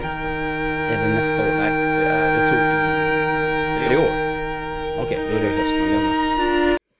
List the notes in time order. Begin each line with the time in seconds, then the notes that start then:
0.00 D#3 D#4 A#4 G5
5.15 D#4
5.55 A#5
6.37 D4 F4